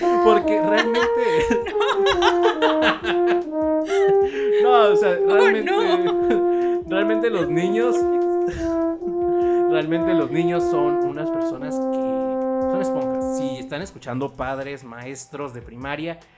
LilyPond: \new Staff \with { instrumentName = "horn" } { \time 4/4 \tempo 4 = 140 f'4 dis'4 ais'2 | gis'8 g'8 f'4 dis'4 f'4 | dis'4 g'4 gis'2 | g'4 f'2. |
e'4 f'2. | e'4 f'2 e'4 | f'2 e'4 c'4~ | c'1 | }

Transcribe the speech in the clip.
porque realmente... no. o sea, oh, realmente... realmente los niños. realmente los niños son unas personas que son esponjas. Si están escuchando padres, maestros de primaria,